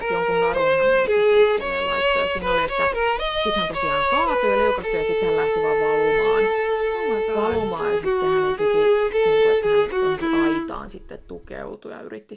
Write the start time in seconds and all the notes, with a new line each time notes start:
0.00 A#4
0.53 C5
1.07 G#4
1.59 C#5
2.41 B4
2.68 C#5
2.93 A#4
3.19 D#5
3.73 C#5
4.26 B4
4.82 A4
7.76 G#4
8.04 F#4
8.57 G#4
9.12 A4
9.62 G#4
9.91 F#4
10.21 E4